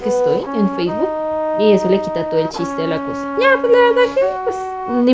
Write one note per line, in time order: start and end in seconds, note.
0.00 0.42 B3
0.45 0.86 C#4
0.86 2.53 D#4
2.57 4.20 C#4
4.20 5.04 F#4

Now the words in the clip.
que estoy en Facebook y eso le quita todo el chiste a la cosa. Ni